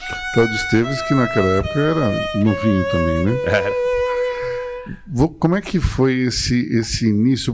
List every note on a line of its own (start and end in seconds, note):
0.00 0.81 F#5
0.83 1.63 E5
1.63 2.44 D#5
2.46 3.26 C#5
3.26 4.88 B4